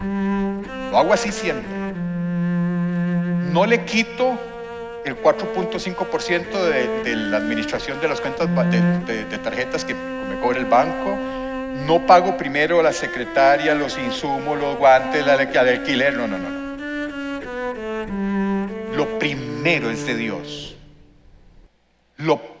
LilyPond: \new Staff \with { instrumentName = "cello" } { \time 4/4 \tempo 4 = 93 g4 c'8 ais8 a8 g8 f4~ | f2 ais2 | a4 ais4 a4 d'4 | ais4 f4 c'2~ |
c'1 | f'8 e'8 d'8 c'8 ais4 c'4 | cis'2 d'8 cis'8 b8 a8 | g4 a4 d2 | }